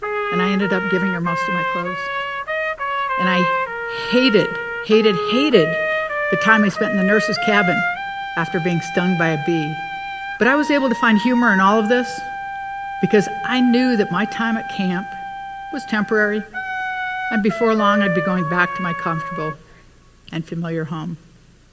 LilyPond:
\new Staff \with { instrumentName = "trumpet" } { \time 4/4 \tempo 4 = 98 gis'4 ais'4 c''4 cis''4 | dis''8 cis''8 c''4 ais'2 | gis'4 dis''4 d''4 dis''4 | f''4 g''2.~ |
g''4 ais''2 g''4~ | g''1~ | g''2. fis''4~ | fis''8 e''8 d''4 cis''2 | }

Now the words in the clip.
and I ended up giving her most of my clothes. And I hated, hated, hated the time I spent in the nurse's cabin after being stung by a bee. But I was able to find humor in all of this because I knew that my time at camp was temporary, and before long I'd be going back to my comfortable and familiar home.